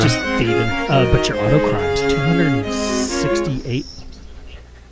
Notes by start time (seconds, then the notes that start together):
0.00 C4 D#4 D#5 F#5
0.22 G#3 C4 C5
0.43 C#4 F4 G#4 F5
0.69 A#3 C#4 A#4
0.87 F#3 F#4 D#5
1.08 D#3
1.30 G#3 D#4 G#4 C5
1.75 C#3 C#4 F5
2.19 C#4
2.62 G#3 C4 D#5
2.87 F#4
3.07 A#3 C#4 F4 C#5
3.28 G#3 F4